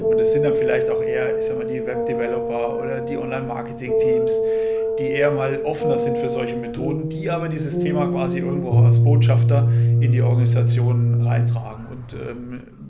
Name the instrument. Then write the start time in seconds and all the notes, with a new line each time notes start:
tuba
0.00 A3
1.92 A#3
3.87 A3
5.78 A#3
6.76 D#3
7.70 F3
8.71 A#2